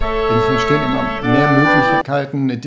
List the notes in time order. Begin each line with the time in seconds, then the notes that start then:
0.00 A3 A4 C#5 E5
1.21 D4 D5 F#5
1.61 B3 D4 G5
1.84 E4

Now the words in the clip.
Es entstehen immer mehr Möglichkeiten,